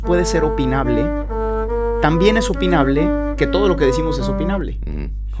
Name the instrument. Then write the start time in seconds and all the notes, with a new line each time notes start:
bassoon
0.03 A3
0.82 D4
1.29 A3
1.67 A#3
2.08 B3
2.53 C#4
2.94 D4
3.36 C#4
3.78 B3
4.18 G3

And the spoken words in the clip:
puede ser opinable, también es opinable que todo lo que decimos es opinable.